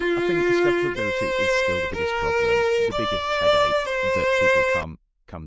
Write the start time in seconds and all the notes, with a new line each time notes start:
0.00 F4
0.95 C5
1.93 A#4
2.91 D5
3.85 C5